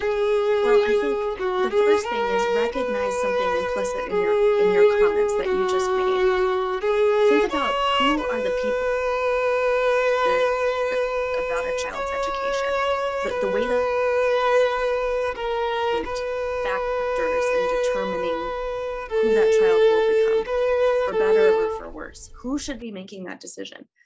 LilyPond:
\new Staff \with { instrumentName = "violin" } { \time 4/4 \tempo 4 = 88 gis'2 fis'8 gis'8 ais'4 | b'2 gis'2 | fis'2 gis'4 cis''4 | b'1~ |
b'4. cis''2 b'8~ | b'2~ b'8 ais'4 b'8~ | b'1 | a'2 b'4 a'4 | }